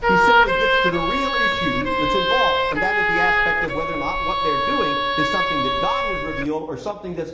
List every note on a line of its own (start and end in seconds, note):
0.02 0.47 A#4
0.47 0.92 C5
0.92 1.84 C#5
1.85 2.75 C5
2.75 3.67 G#4
3.68 6.45 C#5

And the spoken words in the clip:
He simply gets to the real issue that's involved, and that is the aspect of whether or not what they're doing is something that God has revealed or something that's